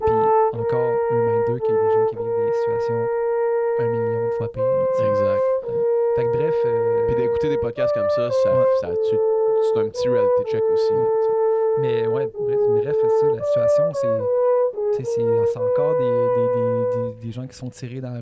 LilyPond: \new Staff \with { instrumentName = "horn" } { \time 4/4 \tempo 4 = 112 a'4 ais'2 a'4 | ais'1~ | ais'8 c''2 ais'4.~ | ais'2~ ais'8 d''4 c''8~ |
c''8 a'2 b'4 a'8~ | a'2. gis'4 | a'4 d''4 cis''8 b'4 gis'8 | ais'4 b'2. | }